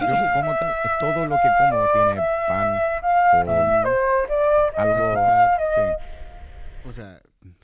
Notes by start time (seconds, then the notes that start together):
0.00 F5
0.42 E5
1.30 F5
1.71 D5
2.15 E5
3.01 F5
3.46 E5
3.84 C5
4.28 D5
4.73 D#5
5.15 F5
5.57 D#5